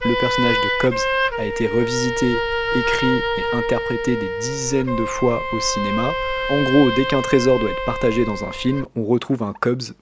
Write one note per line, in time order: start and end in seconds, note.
0.00 0.89 B4
0.90 1.31 C5
1.31 4.84 A#4
4.86 8.83 C5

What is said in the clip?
Le personnage de Cobbs a été revisité, écrit et interprété des dizaines de fois au cinéma. En gros, dès qu'un trésor doit être partagé dans un film, on retrouve un Cobbs,